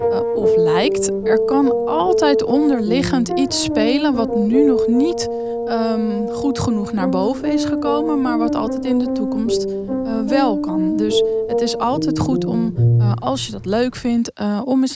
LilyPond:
\new Staff \with { instrumentName = "tuba" } { \time 4/4 \tempo 4 = 146 ais4 a4 g4 a4 | ais4 a4 ais4 f4 | f'8 dis'8 d'4 c'8 ais8 a4 | ais1~ |
ais4 c'4 d'4 ais4 | dis'8 d'8 c'8 b8 c'4 g4 | c'4 d'4 dis'4 a4 | ais4 dis4 f4 ais,4 | }